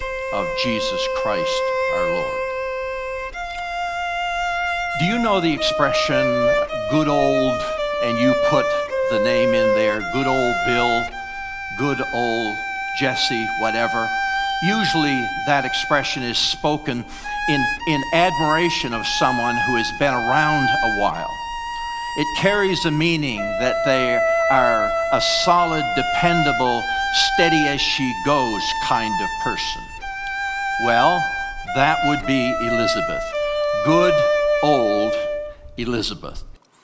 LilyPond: \new Staff \with { instrumentName = "violin" } { \time 4/4 \tempo 4 = 54 c''2. f''4~ | f''4 dis''8 d''8 dis''4 d''4 | c''4 f''4 g''2~ | g''2.~ g''8 gis''8 |
ais''4 gis''4 g''4 ais''4~ | ais''4 e''2 f''4 | g''4 a''2 g''4~ | g''8 f''8 e''4 d''2 | }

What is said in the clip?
of Jesus Christ our Lord. Do you know the expression good old and you put the name in there, good old Bill, good old Jesse, whatever. Usually that expression is spoken in, in admiration of someone who has been around a while. It carries a meaning that they are a solid, dependable, steady as she goes kind of person. Well, that would be Elizabeth. Good old Elizabeth.